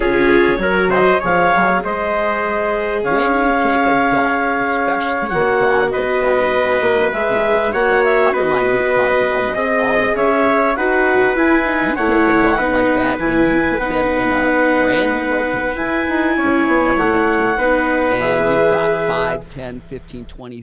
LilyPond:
<<
  \new Staff \with { instrumentName = "clarinet" } { \time 4/4 \tempo 4 = 99 cis''4. dis''8 f''4 dis''4~ | dis''4 f''2.~ | f''8. fis''4 dis''2 e''16~ | e''8. fis''8 e''8 dis''2~ dis''16~ |
dis''8. e''4 fis''4 gis''4 fis''16~ | fis''4.~ fis''16 gis''4 fis''4~ fis''16~ | fis''2 gis''2 | fis''2 e''2 | }
  \new Staff \with { instrumentName = "trumpet" } { \time 4/4 gis'4 ais'8 c''8 cis''4 c''4~ | c''4 cis''2.~ | cis''4.~ cis''16 b'2~ b'16~ | b'8. cis''4 b'2 dis''16~ |
dis''8. cis''4 b'2 cis''16~ | cis''8. b'2.~ b'16~ | b'2. cis''4~ | cis''4 b'2. | }
  \new Staff \with { instrumentName = "viola" } { \time 4/4 f'4 fis'4 gis'2~ | gis'1~ | gis'8. fis'2. gis'16~ | gis'8. fis'2. gis'16~ |
gis'4.~ gis'16 fis'4 e'8 dis'8 e'16~ | e'8. dis'4 e'4 dis'4~ dis'16~ | dis'2 e'2~ | e'4 dis'4 gis'2 | }
  \new Staff \with { instrumentName = "bassoon" } { \time 4/4 cis'4 fis4 f8 fis8 gis4~ | gis4 cis'2.~ | cis'8. ais4 b4. ais8 gis16~ | gis8. ais4 b2 c'16~ |
c'8. cis'4 dis'4 e'4 a16~ | a8. b4 e4 b4~ b16~ | b2 e'8 dis'8 cis'8 b8 | a4 b4 e2 | }
>>